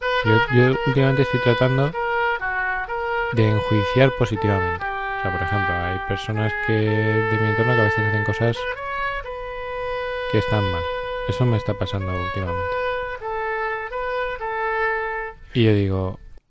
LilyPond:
\new Staff \with { instrumentName = "oboe" } { \time 4/4 \tempo 4 = 125 b'8 ais'8 gis'8 ais'8 b'2 | ais'4 fis'4 ais'4 b'4~ | b'4 a'4 g'2~ | g'4~ g'16 gis'4 a'4.~ a'16~ |
a'4.~ a'16 b'8 cis''4 b'8.~ | b'1~ | b'4 cis''4 b'4. a'8~ | a'4 b'4 a'2 | }